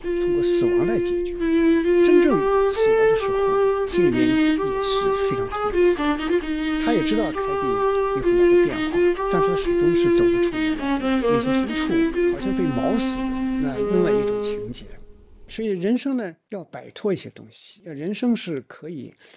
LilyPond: \new Staff \with { instrumentName = "viola" } { \time 4/4 \tempo 4 = 131 f'2. e'4 | f'4 g'4 a'4 g'4~ | g'8 f'8 dis'4 g'2 | gis'8 f'8 d'8 dis'16 f'16 dis'2 |
g'2 f'4 dis'8 f'8 | g'4 f'2 dis'8 cis'8 | c'8 ais8 c'8 dis'8 e'8 f'8 c'4~ | c'2 gis2 | }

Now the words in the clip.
通过死亡来解决。真正死了的时候，心里面也是非常痛苦的。他也知道凯蒂。有很大的变化，但是他始终是走不出原来的内心深处，好像被锚死的那另外一种情节。所以人生呢，要摆脱一些东西，人生是可以